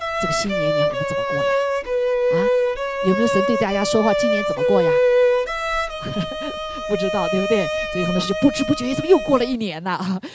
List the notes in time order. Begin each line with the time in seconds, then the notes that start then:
0.00 E5
0.49 D5
0.93 C#5
1.85 B4
2.75 C#5
3.67 D5
4.56 B4
5.46 E5
5.89 D#5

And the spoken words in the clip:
这个新年年我们怎么过呀？啊，有没有神对大家说话？今年怎么过呀？不知道对不对？所以很多事情不知不觉怎么又过了一年呢？